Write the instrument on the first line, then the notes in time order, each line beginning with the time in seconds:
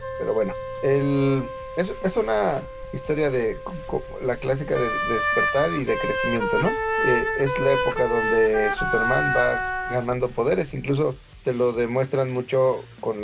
oboe
0.00 C5
4.74 D5
5.86 C5
6.39 A#4
6.64 A4
7.45 B4
7.95 A4
8.53 G4
8.76 F#4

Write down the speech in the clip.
pero bueno, el, es, es una historia de la clásica de despertar y de crecimiento, ¿no? Eh, es la época donde Superman va ganando poderes, incluso te lo demuestran mucho con